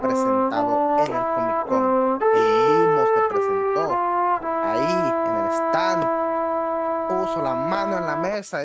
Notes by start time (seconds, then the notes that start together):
0.00 C4
0.53 D4
1.10 E4
1.67 C4
2.20 A4
3.30 G4
3.88 F4
4.41 E4